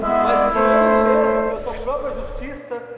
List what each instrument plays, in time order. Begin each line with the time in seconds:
0.00 bassoon G#3, clarinet B3, oboe E4, flute E5
0.27 flute D5
0.51 clarinet A3, bassoon A3, flute C5